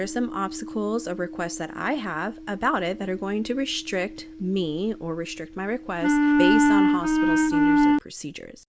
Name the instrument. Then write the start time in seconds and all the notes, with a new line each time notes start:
clarinet
0.00 D#4
6.00 D4
7.00 D#4
7.49 D4